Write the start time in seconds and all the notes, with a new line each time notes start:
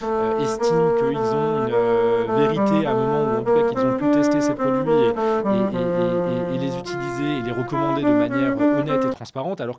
0.01 A3
0.58 A#3
1.12 A3
1.70 A#3
2.26 A3
2.55 G3
2.84 A3
3.44 A#3
3.74 C4
3.99 D4
4.57 C4
4.85 A#3
5.15 A3
5.43 G3
5.71 F3
6.84 F4
7.71 E4
8.01 D4
8.28 C#4
8.57 D4
8.88 C4